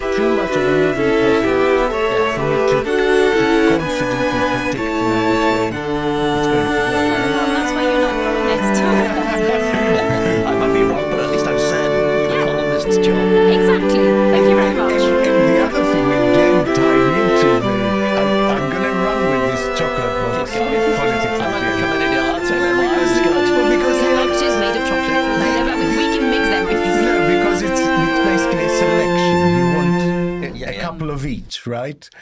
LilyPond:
<<
  \new Staff \with { instrumentName = "violin" } { \time 4/4 \tempo 4 = 63 e''2. fis''4 | gis''4 a''4 fis''2~ | fis''4 e''2~ e''8 d''8~ | d''4. a'4 b'4 c''8~ |
c''8 d''4 e''4 d''4 e''8~ | e''4. f''4 g''4 a''8~ | a''4. g''4. a''8 g''8 | f''4 g''4 a''2 | }
  \new Staff \with { instrumentName = "violin" } { \time 4/4 b'4 a'8 g'8 cis''8 b'8 a'4 | b'4 cis''4 a'2 | b'4. a'4. g'8 fis'8~ | fis'4. a'4 g'4 f'8 |
e'8 d'4 g'8 a'8 b'4 c''8~ | c''1~ | c''8 d''4. c''8 ais'8 a'4~ | a'4 c''2. | }
  \new Staff \with { instrumentName = "viola" } { \time 4/4 g'8 fis'8 e'4 a'8 g'8 fis'8 e'8 | d'4 e'4 d'2~ | d'2 b8 cis'4 a8~ | a4. d'2 c'8~ |
c'8 g'8 f'8 e'8 f'8 g'4.~ | g'4. a'4 g'4 f'8~ | f'2 e'2 | f'4 e'4 f'2 | }
  \new Staff \with { instrumentName = "cello" } { \time 4/4 e'8 d'8 cis'8 b8 a4 d'8 cis'8 | b4 a4 d4 d'8 cis'8 | b8 a8 g8 a4 a,4 d8~ | d4. fis4 g4 a8~ |
a8 b4 c'4 g4 c'8~ | c'8 b4 a4 e'4 f'8 | e'8 d'8 c'8 ais8 c'4 cis'4 | d'4 c'8 ais8 a8 f4. | }
>>